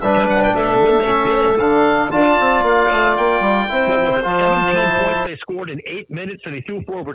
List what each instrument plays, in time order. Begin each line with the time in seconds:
0.00 bassoon G3, trombone D4, clarinet B4, oboe E5
0.29 oboe F#5
0.43 oboe G5
0.54 bassoon A3, clarinet A4, oboe E5
1.03 trombone C#4
1.58 bassoon D3, trombone D4, oboe F5
2.10 bassoon D4, trombone F4, clarinet D5, oboe A5
2.39 bassoon C4
2.62 bassoon A#3, oboe F5
2.91 bassoon A3
3.16 bassoon A#3, oboe G5
3.40 bassoon G3
3.68 bassoon C4, trombone E4, clarinet C5
4.22 bassoon F3, trombone F4, oboe A5
4.75 trombone E4